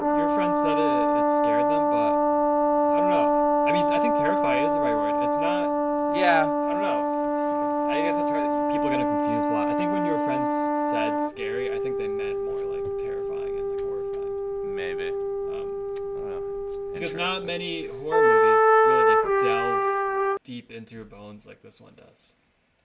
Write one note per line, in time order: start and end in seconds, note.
0.00 11.32 D4
11.32 18.11 G4
18.11 19.24 A4
19.24 20.37 G4